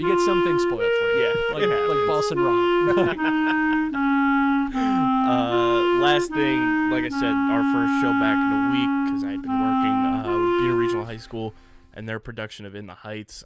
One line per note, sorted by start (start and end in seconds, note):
0.00 0.76 F4
0.76 1.55 A#4
1.56 2.33 G#4
2.33 3.12 F4
3.14 3.90 D#4
3.90 4.69 C#4
4.70 5.48 C4
5.48 6.27 F4
6.28 7.07 D#4
7.08 9.44 C#4
9.44 10.23 C4
10.24 11.03 F4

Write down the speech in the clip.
You get something spoiled for you. Yeah, like it like happens. Boston Rob. Uh, last thing, like I said, our first show back in a week because I had been working uh, with Buena Regional High School and their production of In the Heights.